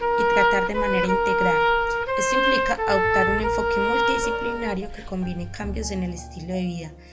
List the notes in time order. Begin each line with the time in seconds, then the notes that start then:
0.00 A#4
0.73 B4
1.08 A#4
2.06 C5
2.77 A4
3.42 A#4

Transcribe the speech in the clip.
y tratar de manera integral. Esto implica adoptar un enfoque multidisciplinario que combine cambios en el estilo de vida,